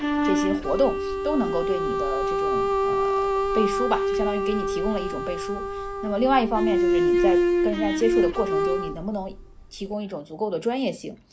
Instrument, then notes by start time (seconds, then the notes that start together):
viola
0.00 D4
0.63 G4
6.55 F4
7.73 D#4
8.01 F4
8.34 G4